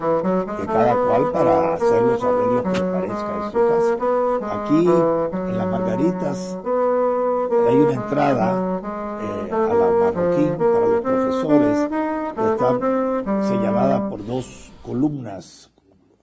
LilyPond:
\new Staff \with { instrumentName = "bassoon" } { \time 4/4 \tempo 4 = 136 e8 fis8 gis8 a8 b4 e4 | ais4 b4 fis4 gis4 | ais4 b4 gis4 e4 | fis2. b4~ |
b4 ais4 gis4 fis4 | gis4. a8 ais4 f4 | ais4 c'4 d'4 dis'4 | a8 b8 c'4 g2 | }